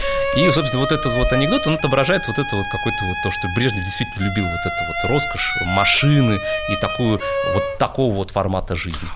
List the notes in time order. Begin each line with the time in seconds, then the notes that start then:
0.00 C#5
0.58 D#5
1.78 G#5
4.19 F5
5.37 F#5
5.66 F5
5.98 D#5
7.19 C#5